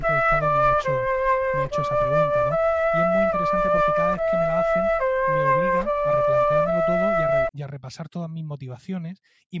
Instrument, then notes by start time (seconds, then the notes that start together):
flute
0.02 E5
0.41 D5
0.84 C5
1.70 D5
2.50 E5
3.32 D5
4.16 E5
4.99 C5
5.84 D5
6.66 E5